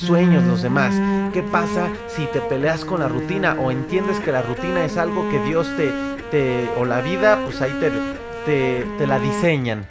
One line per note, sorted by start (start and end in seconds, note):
0.01 0.66 F3
0.67 1.30 G3
1.30 1.95 G#3
1.95 2.60 A#3
2.63 3.88 D#3
3.88 4.21 G#3
4.25 4.57 A#3
4.57 4.89 C4
4.89 5.53 G#3
5.53 6.18 C#4
6.19 6.84 A#3
6.84 7.50 C4
7.52 8.15 C#4
8.15 8.80 A#3
8.83 9.45 G#3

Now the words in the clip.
sueños los demás? ¿Qué pasa si te peleas con la rutina o entiendes que la rutina es algo que Dios te, te o la vida, pues ahí te, te, te la diseñan